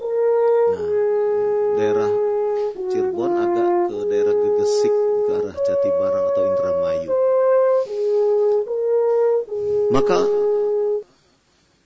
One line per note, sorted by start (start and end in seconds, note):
0.00 0.76 A#4
0.76 2.74 G#4
2.75 3.12 F#4
3.12 3.91 F4
3.92 5.50 G#4
5.54 7.07 C#5
7.07 7.86 C5
7.86 8.65 G#4
8.66 9.45 A#4
9.47 11.03 G#4